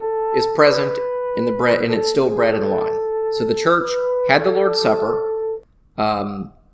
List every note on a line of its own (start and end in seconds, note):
0.00 0.62 A4
0.62 1.86 B4
1.86 2.18 A4
2.18 2.49 G#4
2.49 3.74 A4
3.78 4.36 B4
4.36 5.61 A4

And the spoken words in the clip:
is present in the bread and it's still bread and wine. So the church had the Lord's Supper, um,